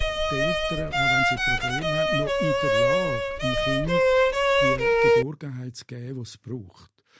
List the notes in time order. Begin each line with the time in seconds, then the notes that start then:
0.00 D#5
0.92 F5
1.37 F#5
1.60 F5
1.69 F#5
1.81 D#5
2.26 C#5
3.39 D#5
3.88 C5
4.32 C#5
4.78 A#4